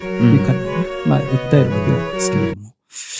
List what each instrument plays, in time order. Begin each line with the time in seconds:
0.00 cello F#3, viola F#4, violin A#4 C#5
0.64 cello G#3, violin B4
0.85 cello A#3, violin C#5
1.26 cello B3, violin D#5
1.49 viola G#4, violin B4
1.58 viola A4
1.69 cello E3, viola G#4, violin C#5
2.11 cello F#3, viola F#4, violin A#4
2.33 viola E4